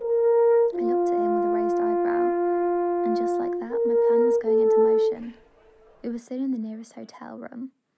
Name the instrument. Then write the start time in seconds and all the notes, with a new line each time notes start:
horn
0.00 A#4
0.72 F4
3.70 A#4
4.43 A4